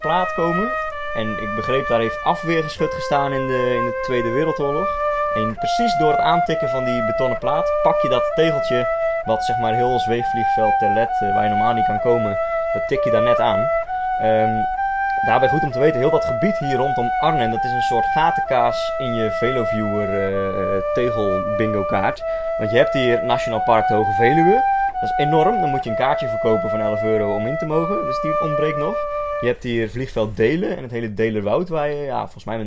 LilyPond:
\new Staff \with { instrumentName = "flute" } { \time 4/4 \tempo 4 = 65 dis''4 d''2 c''4~ | c''4 d''4 f''4 e''4 | d''4 e''4 fis''4 g''4 | fis''4 e''4 d''8 e''8 fis''4 |
g''4 e''4 fis''4 g''4 | e''2 d''2 | e''4. fis''8 g''4 fis''4 | e''2 d''2 | }